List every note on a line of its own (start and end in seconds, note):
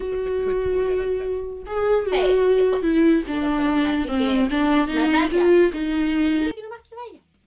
0.00 1.63 F#4
1.66 2.06 G#4
2.06 2.82 F#4
2.82 3.23 E4
3.27 4.08 D4
4.08 4.49 C4
4.50 4.87 D4
4.87 5.28 D#4
5.31 5.72 F4
5.73 6.51 D#4